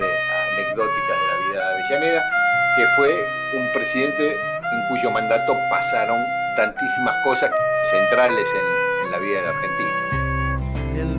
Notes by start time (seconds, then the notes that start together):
0.00 D#5
0.78 C#5
1.58 F#5
2.31 F5
3.07 D#5
4.62 F5
6.75 F#5
7.51 D#5
8.28 B4
9.04 C#5